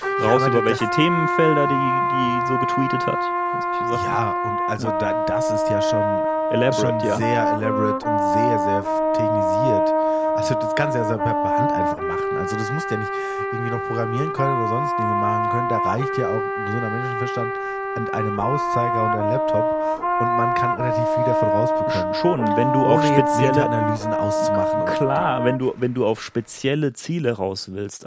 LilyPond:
\new Staff \with { instrumentName = "trombone" } { \time 4/4 \tempo 4 = 75 g'4 f'2.~ | f'2 dis'2~ | dis'4 d'8 c'8 d'4 dis'4~ | dis'2 d'4 g'4~ |
g'2 f'2 | g'2. f'4 | dis'4 f'4 dis'2 | d'2 dis'2 | }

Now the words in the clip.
Ja, raus aber über welche Themenfelder die, die so getweetet hat. Und ja, und also Da, das ist ja schon Elaborate, schon ja. sehr elaborate und sehr, sehr technisiert. Also das kannst du ja per Hand einfach machen. Also das musst du ja nicht irgendwie noch programmieren können oder sonst Dinge machen können. Da reicht ja auch ein gesunder Menschenverstand an eine Mauszeiger und ein Laptop und man kann relativ viel davon rausbekommen. Schon, wenn du ohne auf spezielle Meta-Analysen auszumachen. und Klar, wenn du, wenn du auf spezielle Ziele raus willst.